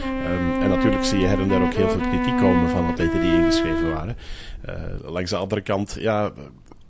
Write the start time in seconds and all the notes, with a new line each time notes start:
0.00 C4
1.48 B3
1.75 A3
1.98 B3
2.99 E4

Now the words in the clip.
Um, en natuurlijk zie je her en daar ook heel veel kritiek komen van atleten die ingeschreven waren. langs de andere kant, ja,